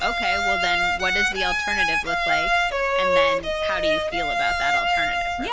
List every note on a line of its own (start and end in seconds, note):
0.00 0.99 F5
0.99 1.33 F#5
1.35 2.04 G#5
2.06 2.71 F5
2.71 3.40 C#5
3.43 4.11 D#5
4.11 5.48 F5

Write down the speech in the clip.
okay, well then what does the alternative look like? And then how do you feel about that alternative? Really?